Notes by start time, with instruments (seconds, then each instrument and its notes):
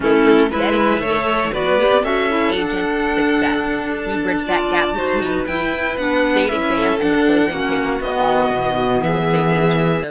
0.00 cello A3, clarinet C#4, violin E4 A4
0.50 cello G#3, clarinet E4, violin B4 E5
0.99 cello A3, clarinet A4, violin C#5
1.52 cello B3, clarinet F#4, violin B4 D5
1.78 clarinet G4
2.03 cello C#4, clarinet F#4, violin A4 E5
2.29 clarinet E4
2.52 cello D4, clarinet D4, violin F#5
3.96 violin A5
4.45 clarinet F4, violin D5
4.94 cello D#4, clarinet F#4, violin C5
5.24 violin B4
5.46 clarinet E4, cello E4, violin G5
5.97 cello B3, clarinet D4, violin F#5
6.48 cello C#4, clarinet E4, violin E5
6.75 violin A4
6.97 clarinet D4, cello D4, violin F#5
7.50 cello A#3, clarinet C#4, violin F#4
8.00 cello B3, clarinet B3, violin D#5
8.50 cello B2
9.02 cello E3, violin G#4 E5